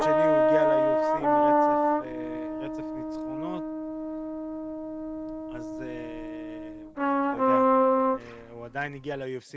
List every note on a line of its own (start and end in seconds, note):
0.00 1.21 D#4
1.21 2.03 D4
2.03 6.96 D#4
6.96 7.37 C#4
7.37 8.19 C4